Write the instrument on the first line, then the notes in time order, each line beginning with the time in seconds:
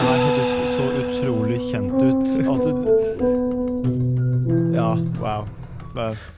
tuba
0.00 B3
1.91 C4
2.55 B3
2.83 A3
3.19 B3
3.83 B2
4.45 E3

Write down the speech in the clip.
her hørtes så utrolig kjent ut at det Ja, wow. Det,